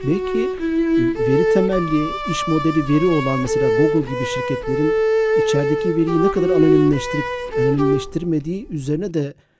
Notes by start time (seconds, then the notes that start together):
0.00 F#4
0.58 E4
1.15 A4
1.72 D5
2.87 C#5
3.45 A4
4.06 B4
4.62 A4
6.06 G4
6.35 F#4
6.92 B4
7.51 A4
7.77 G4